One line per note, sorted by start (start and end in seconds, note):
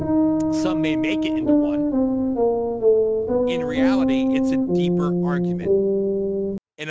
0.00 1.41 D#4
1.45 1.91 D4
1.91 2.35 C4
2.35 2.80 A#3
2.80 3.26 A3
3.27 3.74 B3
3.75 4.67 C4
4.67 5.61 F3
5.63 6.57 G3